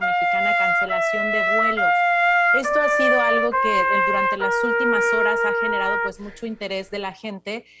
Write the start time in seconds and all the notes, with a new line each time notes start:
0.00 F5
0.89 E5
1.76 F5
2.63 D5
3.52 C5
4.40 A#4